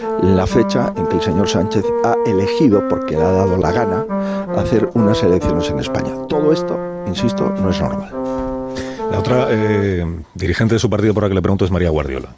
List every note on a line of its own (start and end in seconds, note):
0.00 0.45 A3
0.48 0.93 G3
0.93 1.80 A3
1.80 2.69 A#3
2.69 3.14 C4
3.15 3.59 A#3
3.61 4.05 A3
4.08 4.45 G3
4.45 4.90 F3
4.94 5.39 E3
5.39 5.82 D3
5.82 6.27 C3
6.30 7.15 F3
7.15 8.05 G3
8.10 8.96 C3
8.96 9.86 A3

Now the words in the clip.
en la fecha en que el señor Sánchez ha elegido, porque le ha dado la gana, hacer unas elecciones en España. Todo esto, insisto, no es normal. La otra eh, dirigente de su partido por la que le pregunto es María Guardiola,